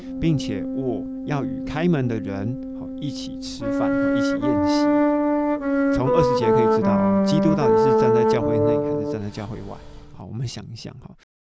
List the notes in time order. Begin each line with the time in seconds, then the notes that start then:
0.00 C4
3.59 C#4
4.39 D4
5.59 C#4
6.03 B3
6.39 A3
6.80 G3
7.58 A3
8.36 D3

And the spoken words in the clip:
并且我要与开门的人好一起吃饭，好一起宴席。从二十节可以知道哦，基督到底是站在教会内还是站在教会外？好，我们想一想哈，